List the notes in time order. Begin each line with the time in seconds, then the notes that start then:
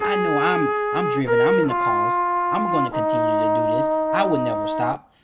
0.00 G#4
1.26 A#4
1.68 F4
2.92 D#4